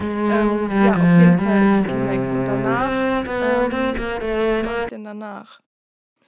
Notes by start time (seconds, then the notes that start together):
0.00 G#3
0.70 G3
0.94 F3
1.38 G3
1.87 C3
2.78 C4
3.26 B3
3.71 C4
3.97 A#3
4.21 A3
4.64 A#3